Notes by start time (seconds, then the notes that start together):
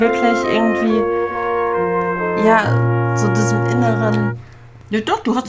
0.00 A3 C4 F4 F5
0.43 D#5
0.87 A#3 C#5
1.29 F4 A#4
1.73 F3 C5
2.18 D#4 A4
2.61 A#2 C#4 F4 A#4